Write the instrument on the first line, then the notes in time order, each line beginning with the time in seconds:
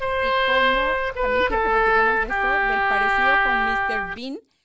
oboe
0.00 C5
1.15 B4
1.50 A4
2.29 G4